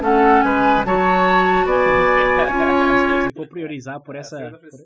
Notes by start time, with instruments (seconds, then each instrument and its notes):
0.00 bassoon A3, clarinet C#4, oboe A4, flute F#5
0.41 bassoon G#3, oboe B4, flute G#5
0.85 bassoon F#3, clarinet F#4, oboe C#5, flute A5
1.65 bassoon B3, oboe D5, flute G#5
2.47 bassoon C#4, clarinet F4, oboe C#5